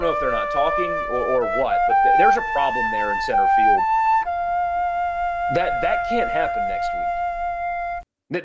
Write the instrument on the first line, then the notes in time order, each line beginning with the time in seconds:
flute
0.00 D5
1.40 E5
1.68 F5
1.89 G5
2.36 A5
3.31 G5
3.77 A5
4.24 F5